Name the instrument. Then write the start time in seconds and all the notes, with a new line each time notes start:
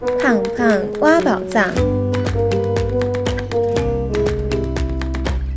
tuba
0.02 B3
0.29 A#3
0.57 G#3
1.16 F#3
1.74 B3
2.34 A#3
2.91 B3
3.51 A#3
4.08 G#3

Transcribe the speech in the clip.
《胖胖挖宝藏》。